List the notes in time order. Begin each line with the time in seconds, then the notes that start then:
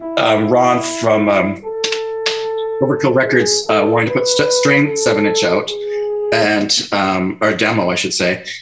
0.00 E4
1.62 A4
3.22 G#4
3.65 A4
4.05 B4
4.82 A4
5.66 G#4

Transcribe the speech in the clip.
uh, Ron from um, Overkill Records uh, wanting to put st- Strain seven inch out, and um, or demo, I should say,